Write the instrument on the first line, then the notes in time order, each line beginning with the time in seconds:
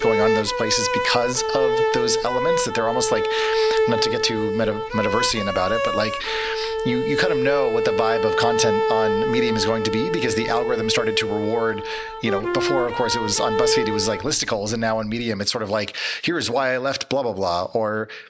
violin
0.00 A4
0.45 B4
1.35 A4
2.24 B4
2.67 A4
4.89 B4
5.34 C#5
6.23 A4
12.23 G4
12.43 F4
12.89 A#4
13.35 A4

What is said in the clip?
going on in those places because of those elements that they're almost like not to get too meta, metaversian about it but like you you kind of know what the vibe of content on medium is going to be because the algorithm started to reward you know before of course it was on buzzfeed it was like listicles and now on medium it's sort of like here's why i left blah blah blah or